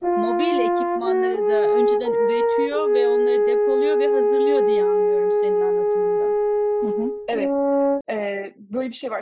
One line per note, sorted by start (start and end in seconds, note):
0.02 1.02 F4
1.02 1.34 F#4
1.34 2.02 G#4
2.04 2.71 A#4
2.71 7.31 G#4
7.33 8.01 C#4